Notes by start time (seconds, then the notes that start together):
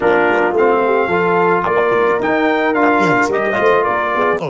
0.00 A#3 D4 F4 A#4
0.52 A3 C4 F5
0.85 G4
1.07 F3 F4 A4
1.65 A#3 A#4 D5
2.19 D#4 G5
2.74 D4 F4 F5
3.28 G3 G4 D#5
3.53 A3 F4 C5
3.83 A#3 A#4 D5
4.14 B3 G#4